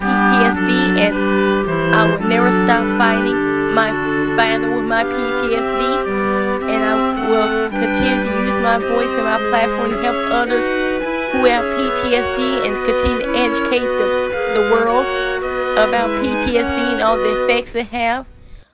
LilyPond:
<<
  \new Staff \with { instrumentName = "oboe" } { \time 4/4 \tempo 4 = 109 g'4 a'4 b'4 c''4 | a'4 b'4 a'2~ | a'4 f''4 e''4 d''4 | e''4 fis''4 g''4 d''4 |
dis''2 e''4 fis''4 | gis''4 e''4 fis''8 e''8 dis''4 | cis''4 dis''4 f''4 fis''4 | dis''4 e''8 gis''8 fis''4 dis''4 | }
  \new Staff \with { instrumentName = "clarinet" } { \time 4/4 d'2 g'2 | a'4. g'4. fis'4~ | fis'4 g'2.~ | g'4 a'4 b'2 |
c''2 cis''4 b'4~ | b'4 cis''2 b'4~ | b'8 ais'8 b'2 cis''4 | b'2 cis''4 b'4 | }
  \new Staff \with { instrumentName = "clarinet" } { \time 4/4 b4 d'2 e'4 | d'1~ | d'2 c'4 g4 | c'2 d'4 g'4~ |
g'4 gis'2 fis'4 | e'8 fis'8 gis'4 fis'2 | e'4 fis'4 gis'4 fis'4~ | fis'4 e'8 dis'8 cis'4 fis'4 | }
  \new Staff \with { instrumentName = "cello" } { \time 4/4 g4 fis4 g4 e4 | fis4 g4 d2~ | d4 b4 c'4 b4 | c'4 a4 g2 |
c'4 gis4 cis'4 dis'4 | e'8 dis'8 cis'8 b8 ais4 b4 | cis'4 b4 ais8 gis8 ais4 | b4 gis4 ais4 b4 | }
>>